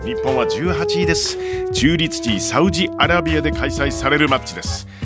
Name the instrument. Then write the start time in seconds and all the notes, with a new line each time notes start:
horn
0.00 A4
0.61 G#4
1.22 F#4
1.88 E4